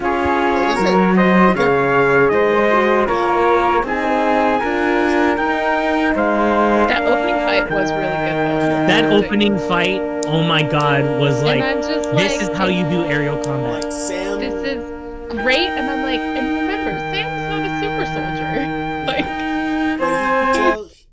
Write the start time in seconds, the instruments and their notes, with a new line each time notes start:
0.00 cello C#4, horn F4, flute G#4, trumpet C#5
0.75 cello F#3, horn F#4, flute A#4
1.16 flute C5, trumpet D#5
1.54 cello C#3, horn G#4, flute C#5, trumpet F5
2.28 cello G#3, flute C5, trumpet D#5
2.71 horn F#4
3.06 cello A#3, horn F4, flute A#4, trumpet C#5
3.83 cello C4, horn D#4, flute G#4, trumpet G#5
4.60 cello D4, horn F4, flute A#4
5.36 cello D#4, horn D#4, trumpet G5
6.14 cello G#3, flute C5, trumpet F5
6.88 cello A#3, horn D4, flute A#4
7.69 cello D#3, horn D#4, trumpet G5
9.22 cello A#3, horn D4, trumpet F5
15.36 horn D#4, cello D#4, trumpet G5
16.91 cello D#3
19.27 cello D#4
19.98 cello C4, flute C5, trumpet G#5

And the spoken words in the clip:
like I said, be careful. Well, we, we have to now moving forward. I have to be careful what I say. And for, that opening fight was really good though. yeah, that opening fight, oh my god, was and like I'm just like, this is how you do aerial combat. like Sam. This is great, and I'm like, and remember, Sam's not a super soldier. he's like, but he could tell.